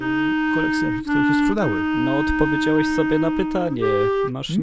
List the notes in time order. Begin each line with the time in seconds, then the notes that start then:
0.00 D#4
1.04 D4
1.57 D#4
3.78 G4